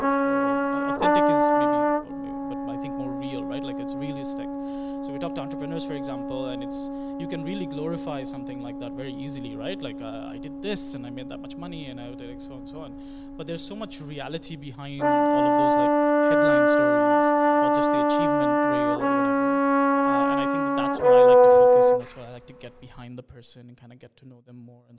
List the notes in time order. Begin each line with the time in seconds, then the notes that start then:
0.00 C#4
1.02 D4
2.02 C#4
15.00 D4
18.99 C#4
20.99 B3